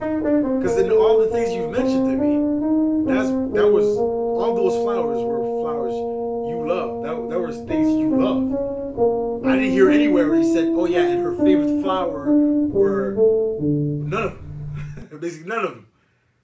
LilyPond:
\new Staff \with { instrumentName = "tuba" } { \time 4/4 \tempo 4 = 137 dis'8 d'8 c'8 ais8 a4 ais4 | c'4 d'4 dis'4 c'4 | gis4 ais2.~ | ais1~ |
ais4. dis'4 c'4 cis'8~ | cis'8 ais4 c'4 d'4 e'8~ | e'4 f'4 d'4 cis'4 | d'4 g4 a4 d4 | }